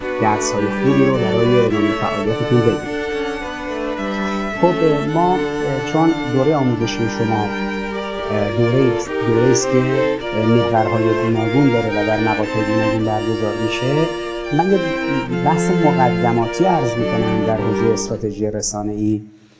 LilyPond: <<
  \new Staff \with { instrumentName = "violin" } { \time 4/4 \tempo 4 = 106 b'4. cis''8 d''4 e''4 | fis''2. e''4~ | e''4 fis''2. | g''2 d''2 |
ais'4 c''4 d''4 c''4 | f''4 g''4 a''4 ais''4~ | ais''4. g''4. f''4~ | f''4 d''2 ais'4 | }
  \new Staff \with { instrumentName = "violin" } { \time 4/4 fis'4 g'4 a'8 b'8 cis''4 | d''4 a'4 b'2 | a'1 | ais'2.~ ais'8 a'8 |
g'4. a'8 ais'4 c''4 | ais'2 c''4 d''4~ | d''2 c''8 ais'8 a'4~ | a'4 ais'4 a'4 g'4 | }
  \new Staff \with { instrumentName = "viola" } { \time 4/4 d'4. e'8 fis'4 e'8 a'8~ | a'4 d'2. | cis'4 d'2.~ | d'2 g'4 f'4 |
g'8 f'8 dis'4 f'2~ | f'4 dis'2 f'4~ | f'2 e'4 f'4~ | f'2 d'2 | }
  \new Staff \with { instrumentName = "cello" } { \time 4/4 b8 a8 g4 fis8 g8 a4 | d4 d'8 cis'8 b8 a8 g4 | a4 d2. | g2~ g8 a8 ais4 |
dis'8 d'8 c'4 ais4 a4 | ais4 dis'8 d'8 c'4 ais4~ | ais2 c'4 f4~ | f4 ais4 fis4 g4 | }
>>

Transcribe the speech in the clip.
درس های خوبی رو برای ادامه فعالیتتون بگیرید. خب ما چون دوره آموزشی شما دوره دوره است که محورهای گوناگون داره و در مقاطع گوناگون برگزار میشه من یک بحث مقدماتی عرض می‌کنم در حوزه استراتژی رسانه ای